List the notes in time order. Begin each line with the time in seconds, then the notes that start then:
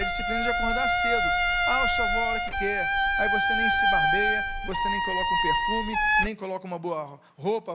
0.00 F5
2.52 G5
4.72 A#5
5.93 G#5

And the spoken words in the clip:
a disciplina de acordar cedo. Ah, eu só vou a hora que quer. Aí você nem se barbeia, você nem coloca um perfume, nem coloca uma boa roupa,